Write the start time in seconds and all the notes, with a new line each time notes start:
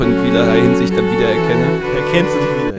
0.01 F#3 A3 C#4 F#4
0.89 C#4 F#4 A4
1.35 E3
1.81 D3 D4 B4